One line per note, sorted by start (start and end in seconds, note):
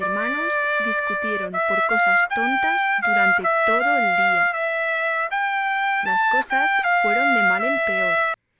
0.00 1.51 D5
1.53 1.89 E5
1.89 2.27 F5
2.30 3.02 G5
3.02 3.40 F5
3.43 3.80 E5
3.80 4.53 F5
4.53 5.29 E5
5.30 6.05 G5
6.05 6.43 A5
6.49 6.84 G5
6.84 7.59 F5
7.59 8.34 E5